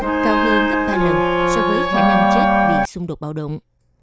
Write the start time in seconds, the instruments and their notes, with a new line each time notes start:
0.00 bassoon G#3, clarinet D#4, oboe C5, flute G#5
0.92 bassoon F3, clarinet F4
0.99 oboe C#5
1.90 bassoon G3, clarinet A#3, flute G5